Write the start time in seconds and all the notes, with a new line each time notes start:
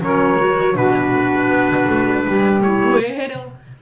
0.00 F#3 C#4 A#4 C#5
0.38 F#4
0.73 B2 D4 F#4 B4
1.48 B3
1.88 A3
2.26 G3 G4
2.62 E4 C#5